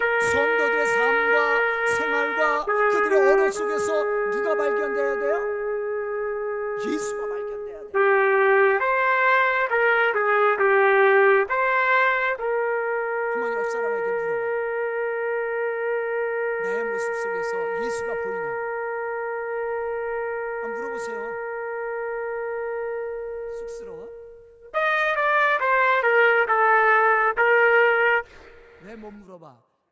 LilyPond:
\new Staff \with { instrumentName = "trumpet" } { \time 4/4 \tempo 4 = 68 ais'2. gis'8 g'8 | gis'1~ | gis'4 g'4 c''4 ais'8 gis'8 | g'4 c''4 ais'2~ |
ais'1~ | ais'1~ | ais'1 | dis''8 d''8 c''8 ais'8 a'4 ais'4 | }